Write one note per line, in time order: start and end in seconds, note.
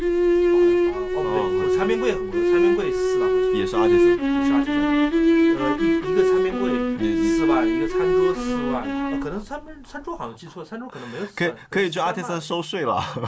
0.00 0.92 F4
0.93 2.31 F#4
2.32 2.79 F4
2.80 3.72 F#4
3.74 4.18 F4
4.18 4.64 C#4
4.66 5.11 D4
5.11 5.57 E4
5.58 5.78 D4
5.78 6.01 E4
6.03 6.49 F#4
6.51 6.97 B3
7.00 7.89 E4
7.89 8.34 F#4
8.34 8.80 B3
8.83 9.29 C#4